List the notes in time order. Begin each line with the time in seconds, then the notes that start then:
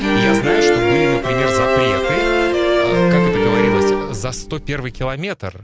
0.00 G3 D4 A#4 G5
0.23 E4
0.42 D4 F4 A4 F5
0.80 C#4 A#4
1.21 C4 G4 C5 E5
2.02 A#3 F5
2.11 A3 F4
2.51 A#3 D5
2.71 A#4
2.91 F3 C5
3.11 A4
3.21 D#4
3.31 G3 D4 A#4
3.72 G4